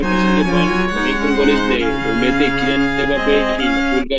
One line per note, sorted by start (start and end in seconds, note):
0.00 0.45 F#3
0.00 0.45 D#4
0.00 0.43 C5
0.00 0.87 G#5
0.43 0.66 F3
0.43 0.92 F4
0.43 1.33 C#5
0.66 0.89 F#3
0.87 1.79 G#3
0.87 1.14 D#4
0.87 1.77 F#5
1.15 1.34 C#4
1.33 1.77 D#4
1.33 1.78 C5
1.77 3.14 C#3
1.77 3.11 C#4
1.77 4.04 G#4
1.77 3.14 F5
3.13 3.56 G#3
3.13 3.59 C4
3.13 3.58 D#5
3.56 4.01 C#4
3.56 4.04 C#4
3.56 4.03 F5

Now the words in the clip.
el Paris Saint-Germain, también con goles de doblete de Kylian Mbappé y la pulga